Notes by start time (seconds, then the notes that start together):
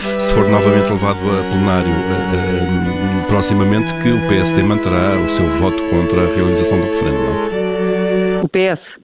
0.00 G3 G4 B4 E5
0.93 F#3 C#4 A#4 F#5
2.83 B3 D4 B4
3.75 E3 E4 G#5
4.68 G#3 E5
5.63 A3 A4 C#5
7.04 G#3
7.50 F#3 F#4 D5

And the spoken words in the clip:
se for novamente levado a plenário uh, uh, proximamente, que o PSD manterá o seu voto contra a realização do referendo, não? O PS.